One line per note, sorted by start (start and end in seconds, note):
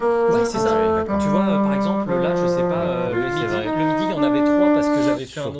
0.00 0.49 A#3
0.53 1.04 A3
1.07 2.06 G3
2.06 3.09 F3
3.11 3.63 F4
3.63 4.15 D#4
4.15 5.19 D4